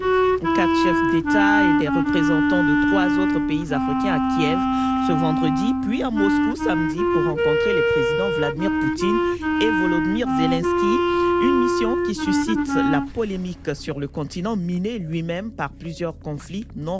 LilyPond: \new Staff \with { instrumentName = "clarinet" } { \time 4/4 \tempo 4 = 147 fis'4 e'2 d'4~ | d'8 cis'8 d'2.~ | d'4 c'2.~ | c'2. d'4 |
dis'4 f'4 ais'2~ | ais'4 dis'4 f'4 dis'4~ | dis'4 c'4 f'2~ | f'4.~ f'16 dis'16 d'8 e'16 d'16 cis'4 | }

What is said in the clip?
Quatre chefs d'État et des représentants de trois autres pays africains à Kiev ce vendredi, puis à Moscou samedi pour rencontrer les présidents Vladimir Poutine et Volodymyr Zelensky. Une mission qui suscite la polémique sur le continent miné lui-même par plusieurs conflits non